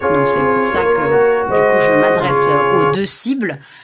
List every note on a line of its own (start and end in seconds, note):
0.00 0.36 C#4
0.00 1.10 F4
0.00 0.75 G#4
0.00 1.48 C#5
0.36 0.73 C4
0.74 1.48 A#3
0.74 1.48 A#4
1.10 2.19 F#4
1.48 2.20 G#3
1.48 2.22 C5
1.48 2.25 D#5
2.19 2.94 C#3
2.19 2.93 F4
2.19 2.95 G#4
2.25 2.95 C#5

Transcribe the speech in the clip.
Donc c'est pour ça que du coup je m'adresse aux deux cibles,